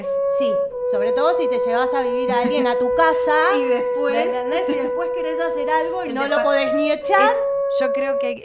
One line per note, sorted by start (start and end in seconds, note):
0.00 0.70 C#5
0.70 6.26 B4
6.26 6.96 D#5
7.00 8.37 C#5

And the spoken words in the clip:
es... Sí, sobre todo si te llevas a vivir a alguien a tu casa. Y después- ¿me entendés? Y después querés hacer algo y El no lo podés ni echar. Yo creo que